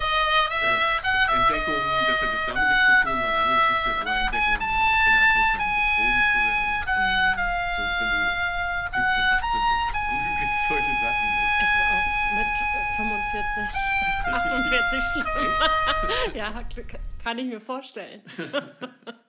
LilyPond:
\new Staff \with { instrumentName = "oboe" } { \time 4/4 \tempo 4 = 118 dis''4 e''4 fis''8 e''8 dis''4~ | dis''4 fis''4 e''2 | fis''8 gis''8 a''2 gis''4~ | gis''4. fis''4 f''4.~ |
f''4. fis''4 ais''4 gis''8~ | gis''1~ | gis''2. g''4 | f''2 dis''2 | }